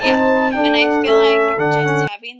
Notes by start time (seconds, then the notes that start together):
0.00 C4 D#4 C5 A5
0.51 D4 A4 G5
0.80 F#5
1.04 A3 C#4 E5
1.57 D3 D4 F#5
1.83 C#4